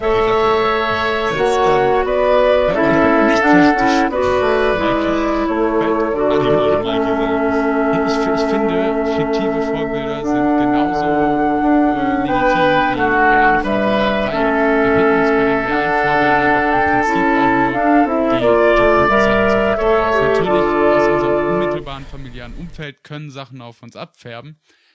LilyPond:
<<
  \new Staff \with { instrumentName = "flute" } { \time 4/4 \tempo 4 = 88 e''2 fis''4 d''4 | e''4 fis''4 d''2 | cis''4 d''4 e''2~ | e''2. fis''4~ |
fis''2 g''4 fis''4 | e''2. fis''4~ | fis''8 g''8 a''4 f''8 e''8 d''4 | e''2 d''2 | }
  \new Staff \with { instrumentName = "oboe" } { \time 4/4 cis''2. b'4 | a'2 b'2 | a'1~ | a'1~ |
a'2 b'4 fis'4 | b'4 a'2.~ | a'2. d''4~ | d''4 cis''4 a'2 | }
  \new Staff \with { instrumentName = "clarinet" } { \time 4/4 a'2 fis'2 | e'4 d'8 e'8 fis'4 e'4~ | e'4 fis'4 cis'2~ | cis'2. d'4~ |
d'1~ | d'4 cis'2 d'4~ | d'4 e'4 d'8 e'8 f'4 | ais'4 a'8 g'8 f'2 | }
  \new Staff \with { instrumentName = "bassoon" } { \time 4/4 a2 ais4 b4 | cis'4 d'8 cis'8 b8 a8 gis4 | a4 d4 a2~ | a2. d'4 |
d4 d'8 cis'8 b4 a4 | g4 a2 d'4~ | d'4 cis'4 d'8 c'8 ais8 a8 | g4 a4 d2 | }
>>